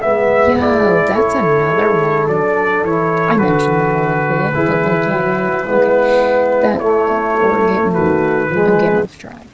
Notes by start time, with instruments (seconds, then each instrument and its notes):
0.00 tuba G#3, trombone B3, horn E5, trumpet E5
0.59 trombone E4, horn G#4, trumpet D5
1.14 tuba A3, horn A4, trumpet C#5
1.71 tuba G#3
2.26 tuba F#3, trombone D4, trumpet D5
2.82 tuba E3, trombone E4, trumpet C#5
3.37 tuba D3, trombone F#4, trumpet B4
4.54 tuba E3, trombone E4, horn G#4
5.11 tuba F#3, horn F#4
5.66 tuba G#3, trombone B3, horn E4
6.79 tuba A3, trombone A3, trumpet C#5
7.93 tuba D#3, horn F#4, trumpet B4
8.49 tuba F3, trombone G#3, horn G#4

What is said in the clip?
Yo, that's another one. I mentioned that a little bit, but like, yeah, yeah, yeah, okay. That uh, we're getting, I'm getting off track.